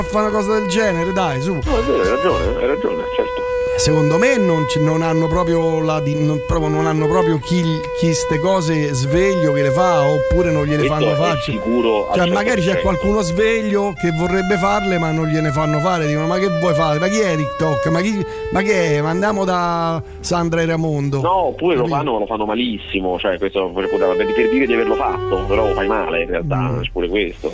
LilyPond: \new Staff \with { instrumentName = "violin" } { \time 4/4 \tempo 4 = 73 b'2 cis''4 b'4~ | b'1 | g'8 a'8 b'2 c''4~ | c''4 d''4 c''2~ |
c''4 f''4. e''4 d''8~ | d''4 cis''4 a'2 | g'1~ | g'4 a'4 g'8 fis'8 g'4 | }